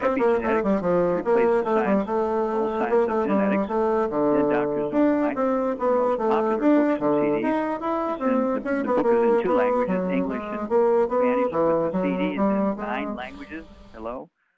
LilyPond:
\new Staff \with { instrumentName = "bassoon" } { \time 4/4 \tempo 4 = 146 c'8 ais8 a8 g8 f4 ais4 | a8 g8 a2 ais8 a8 | g4 a4 d2 | d'4 c'4 b4 a4 |
d'4 d4 dis'4 e'4 | c'4 cis'8 b8 ais4 b4 | fis4 gis4 ais4 b4 | e4 fis4 g4 gis4 | }